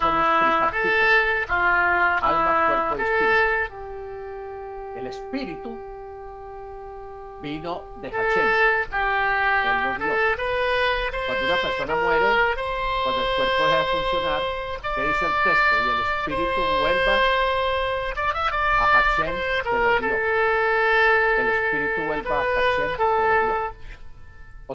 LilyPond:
\new Staff \with { instrumentName = "oboe" } { \time 4/4 \tempo 4 = 81 e'4 a'4 f'4 e'4 | a'4 g'2.~ | g'2. a'4 | g'4. a'8 b'4 c''4 |
ais'4 c''2. | d''2 c''2~ | c''8 d''16 e''16 d''4 c''8 ais'8 a'4~ | a'2 b'4 a'4 | }